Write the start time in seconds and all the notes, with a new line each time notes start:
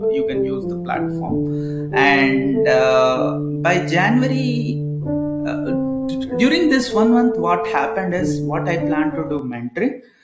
0.00 A3
0.33 G3
0.62 F3
0.94 E3
1.28 D3
1.91 G3
2.53 A3
3.14 D3
5.05 D4
5.65 C4
6.29 B3
6.89 A3
8.17 D3
8.78 D4
9.10 C#4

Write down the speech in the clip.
You can use the platform." And uh, by January, uh, d- during this one month, what happened is what I planned to do mentoring,